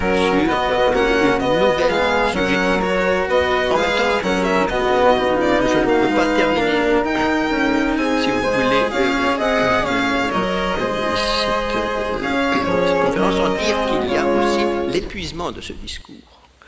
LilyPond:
<<
  \new Staff \with { instrumentName = "violin" } { \time 4/4 \tempo 4 = 128 ais'4 dis''4 fis''4 dis''4 | f''4 fis''4 cis''4 dis''4 | f''4 fis''8 e''8 dis''4. d''8 | dis''8 f''2~ f''8 g''4~ |
g''4 gis''2 f''4 | fis''4 f''4 dis''2~ | dis''2 f''4 cis''4 | dis''2 cis''2 | }
  \new Staff \with { instrumentName = "flute" } { \time 4/4 fis'1 | gis'4 ais'2 b'4~ | b'4 ais'4 fis'4. f'8 | fis'4 b'4 ais'2~ |
ais'4 gis'4 c''4 cis''4 | dis''4 cis''2 c''4~ | c''2 cis''4 gis'4 | ais'4 gis'8 fis'8 f'2 | }
  \new Staff \with { instrumentName = "cello" } { \time 4/4 cis'4 b4 cis'4 b4~ | b4 cis'4 fis'2 | gis'4 cis'4 b4 dis'4~ | dis'2 d'4 dis'4~ |
dis'2 gis'2~ | gis'2 ais'4 gis'4~ | gis'2. cis'4~ | cis'4 c'4 gis2 | }
  \new Staff \with { instrumentName = "bassoon" } { \time 4/4 fis4 b4 ais4 b4 | gis4 fis2 b4 | gis4 fis4 b,4 b4~ | b8 ais8 gis4 ais4 dis'4 |
cis'4 c'4 gis4 cis'4 | c'4 cis'4 fis4 gis4~ | gis2 cis'4 f4 | fis4 gis4 cis2 | }
>>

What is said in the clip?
sur une nouvelle subjectivité. En même temps, euh, euh, je ne veux pas terminer, euh, si vous voulez, cette, conférence sans dire qu'il y a aussi l'épuisement de ce discours.